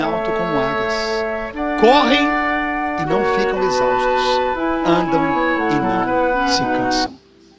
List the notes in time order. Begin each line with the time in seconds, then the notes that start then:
0.00 A3 A4 C#5 E5
1.52 D4 D5 F#5
3.05 A#3 F#4 C#5
3.54 B3 B4 A5
4.54 E4 G#5
4.82 D#4
5.06 C#4 C#5
5.32 B3
5.55 A3 F#5
5.80 F#3 A4
6.06 B3 B4
6.33 C#4
6.59 B2 D#4
6.82 F#4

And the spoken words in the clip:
alto como águias, correm e não ficam exaustos, andam e não se cansam.